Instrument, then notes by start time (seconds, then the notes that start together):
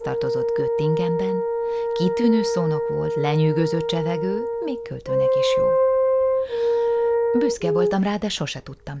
horn
0.00 A#4
5.05 C5
6.49 A#4
7.60 G#4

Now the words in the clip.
tartozott Göttingenben. Kitűnő szónok volt, lenyűgöző csevegő, még költőnek is jó. Büszke voltam rá, de sose tudtam